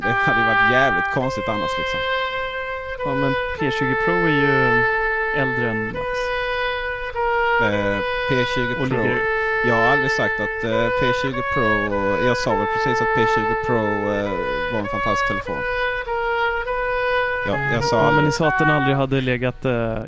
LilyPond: \new Staff \with { instrumentName = "oboe" } { \time 4/4 \tempo 4 = 101 g'2 c''2~ | c''4 b'4 a'2~ | a'2 b'2 | ais'4 b'2 a'4~ |
a'2 b'4 cis''4 | b'4 a'2. | b'4 cis''4 b'4 ais'4 | b'4. gis'8 ais'4 fis'4 | }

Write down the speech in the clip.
Det hade ju varit jävligt konstigt annars liksom. Ja, men P20 Pro är ju äldre än Max. Eh, P20 Och Pro. ligger- Jag har aldrig sagt att eh, P20 Pro. Jag sa väl precis att P20 Pro eh, var en fantastisk telefon. Jag, jag sa ja, aldrig. men ni sa att den aldrig hade legat eh,